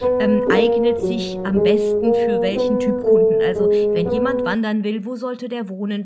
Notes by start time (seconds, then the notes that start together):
0.01 B3
0.52 A#3
1.00 F#3
1.54 G#3
2.02 A#3
2.54 B3
3.03 A3
3.54 G#3
4.05 B3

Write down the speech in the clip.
ähm, eignet sich am besten für welchen Typ Kunden. Also wenn jemand wandern will, wo sollte der wohnen?